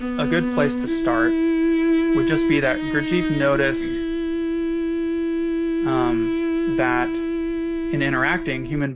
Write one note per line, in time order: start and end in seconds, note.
0.00 0.87 B3
0.87 2.61 E4
2.61 3.50 D#4
3.52 8.81 E4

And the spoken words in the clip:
a good place to start would just be that Gurdjieff noticed um, that in interacting, human